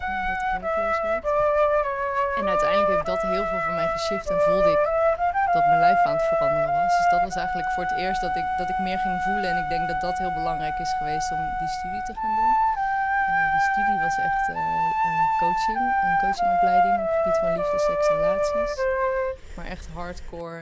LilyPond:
\new Staff \with { instrumentName = "flute" } { \time 4/4 \tempo 4 = 99 fis''4 e''4 d''4 cis''4 | d''4 e''2 d''4 | e''8 f''16 g''16 f''4 e''4 f''4 | fis''1~ |
fis''1 | a''4 g''2. | a''2 g''4 f''4 | e''4 d''2 c''4 | }